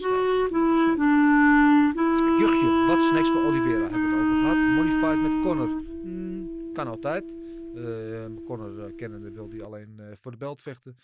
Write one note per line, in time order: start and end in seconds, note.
0.00 0.48 F#4
0.50 0.96 E4
0.96 1.93 D4
1.94 3.88 E4
3.89 5.80 D#4
5.80 9.65 E4